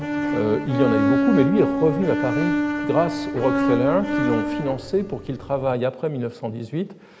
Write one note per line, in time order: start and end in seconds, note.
0.00 0.67 D4
0.67 2.01 C#4
2.01 3.36 D4
3.39 4.02 C#4
4.02 4.70 D4